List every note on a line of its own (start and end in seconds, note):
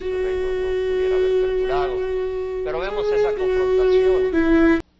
0.00 2.88 F#4
2.88 3.36 G#4
3.36 4.32 F#4
4.32 4.80 E4